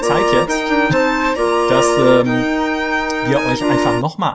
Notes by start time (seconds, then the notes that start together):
0.00 A#3 F4 D5 A#5
0.46 D#4 A#4 G5
0.68 D4
0.91 C4 C5 A5
1.35 A#3 F4 D5 A#5
2.24 D#4 A#4 G5
3.35 G#5
3.57 D4 F4 A#5